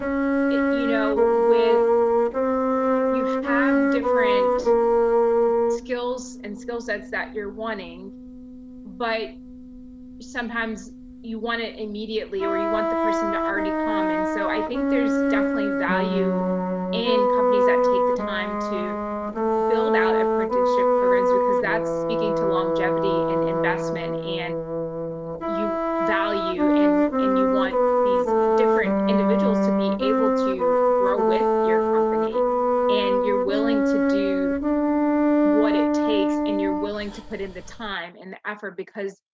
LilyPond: \new Staff \with { instrumentName = "bassoon" } { \time 4/4 \tempo 4 = 52 cis'4 ais4 c'4 cis'8 b8 | ais4 b2.~ | b2~ b8. e'4 dis'16~ | dis'8. cis'4 fis4 b4 gis16~ |
gis8. a4 b4 e4~ e16~ | e2 e'4 d'8 c'8 | b8 a8 g4 c'8 b8 a4 | b4 cis'4 d'2 | }